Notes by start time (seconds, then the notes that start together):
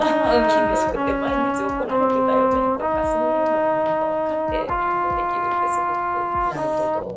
0.00 D#4
0.94 C#4
1.88 C4
2.79 D#4
4.68 F4
6.55 D#4